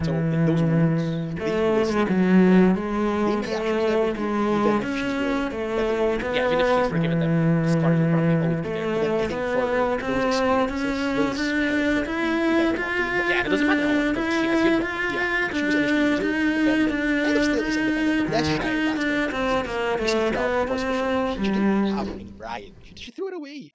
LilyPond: \new Staff \with { instrumentName = "cello" } { \time 4/4 \tempo 4 = 87 e2 a8. gis16 fis4 | gis4 a4 gis4 cis'4 | a4 b4 e2~ | e8 a4 b4 c'4 cis'8~ |
cis'8 d'4 e'4 f'4 d'8~ | d'8 e'4 f'4 d'4 dis'8~ | dis'8 d'4 dis'4 dis8 dis'8 d'8 | c'8 ais8 a8 b8 c'4 g4 | }